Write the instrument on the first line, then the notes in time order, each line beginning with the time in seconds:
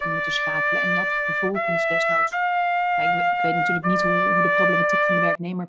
trumpet
0.00 D5
1.54 E5
2.31 F5
3.83 D5